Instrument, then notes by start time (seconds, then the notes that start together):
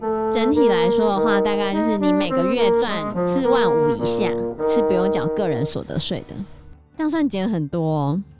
bassoon
0.00 A3
0.54 A#3
1.14 D#3
1.71 D#4
1.99 D4
2.29 C4
2.56 A#3
2.87 G#3
3.14 F3
3.42 A#3
3.97 A#2
4.57 D#3